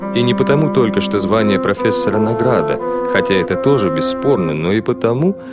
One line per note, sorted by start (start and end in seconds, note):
0.00 1.36 G3
1.38 1.73 C4
1.76 2.10 B3
2.10 2.78 A3
2.78 3.48 B3
3.49 4.53 C4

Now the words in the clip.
И не потому только, что звание профессора награда, хотя это тоже бесспорно, но и потому,